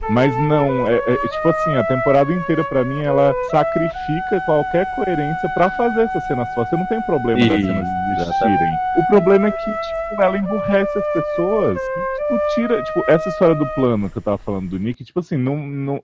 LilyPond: \new Staff \with { instrumentName = "flute" } { \time 4/4 \tempo 4 = 138 a'4. b'8 cis''4 dis''4 | e''4 cis''2 b'4 | e''4 fis''2.~ | fis''1~ |
fis''4. e''8 fis''4 g''4 | fis''4 e''2. | d''2. c''4 | d''4 dis''2. | }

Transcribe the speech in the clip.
Mas não, é, é- é tipo assim, a temporada inteira, pra mim, ela sacrifica qualquer coerência pra fazer essa cena só. Você não tem problema das cenas existirem. O problema é que, tipo, ela emburrece as pessoas e, tipo, tira. Tipo, essa história do plano que eu tava falando do Nick, tipo assim, não, não,